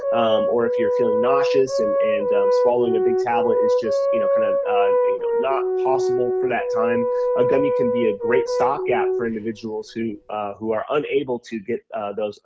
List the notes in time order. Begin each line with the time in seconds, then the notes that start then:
0.00 C#5
0.57 B4
1.66 C#5
2.19 B4
2.73 F#4
3.28 B4
3.83 C#5
4.63 B4
5.19 A#4
5.46 F#4
6.57 B4
8.19 A#4
8.46 B4
8.74 F#4